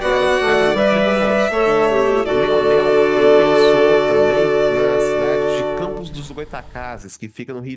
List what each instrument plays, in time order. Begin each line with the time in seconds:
0.00 bassoon B3, clarinet F#4, violin D5 F#5
0.40 bassoon A3
0.73 bassoon G3, clarinet B4, violin E5
1.50 bassoon A3, clarinet A4, violin C#5
1.90 clarinet G4
2.25 bassoon D3, clarinet F#4, violin A4 D5